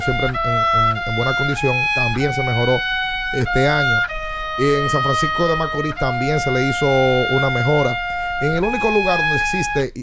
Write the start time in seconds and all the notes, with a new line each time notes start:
0.00 F5
0.33 E5
0.94 F5
1.56 G#5
2.19 F#5
3.45 F5
4.08 D#5
5.95 F5
8.62 G#5